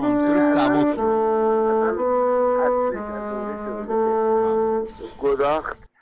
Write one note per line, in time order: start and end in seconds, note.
0.00 0.96 D4
0.96 1.93 A3
1.96 2.93 B3
2.93 3.87 G#3
3.87 4.83 A3